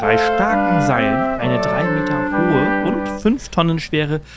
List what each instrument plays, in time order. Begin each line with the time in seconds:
0.00 bassoon A3, clarinet A4, oboe C5, flute F5
0.47 bassoon G3, clarinet D4, oboe B4
0.90 bassoon C4, clarinet C4, oboe G4, flute E5
1.39 bassoon F#3, clarinet A3, oboe A4, flute D5
1.83 clarinet D4, flute C5
2.30 bassoon G3, oboe G4, flute B4